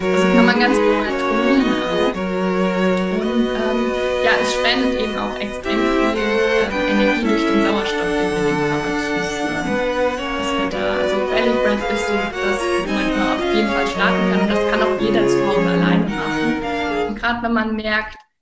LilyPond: <<
  \new Staff \with { instrumentName = "violin" } { \time 4/4 \tempo 4 = 112 cis''4 b'4 cis''4 dis''4 | cis''2 dis''2~ | dis''2~ dis''8 e''4 fis''8~ | fis''8 g''4 e''4 fis''4.~ |
fis''1 | d''4 dis''4 f''4 fis''8 ais''8 | gis''8 fis''8 f''4 dis''2 | cis''2 fis''4 f''4 | }
  \new Staff \with { instrumentName = "violin" } { \time 4/4 ais'4 gis'4 fis'4. gis'8 | ais'2 b'2~ | b'2~ b'8 g'4 c''8~ | c''8 b'4 a'2~ a'8~ |
a'2 b'4 cis''4 | b'2. cis''4 | dis''4. cis''4~ cis''16 ais'16 c''4 | gis'2 ais'4. gis'8 | }
  \new Staff \with { instrumentName = "viola" } { \time 4/4 fis'4 dis'4 cis'4 dis'8 f'8 | fis'1~ | fis'2~ fis'8 e'4 a'8~ | a'8 d'4 e'4 d'4.~ |
d'2. cis'4 | fis'2 gis'4 fis'8 f'8 | dis'4 f'8 gis'8 ais'4 gis'8 fis'8 | f'4 cis'4 dis'4 d'4 | }
  \new Staff \with { instrumentName = "cello" } { \time 4/4 fis4 gis4 ais4 b4 | fis2 b2~ | b2~ b8 c'4 a8~ | a8 b4 cis'4 d'4 d8~ |
d8 d'4. b4 ais4 | b2 ais8 gis8 ais4 | c'4 cis'4 fis4 gis4 | cis4 f4 dis4 ais4 | }
>>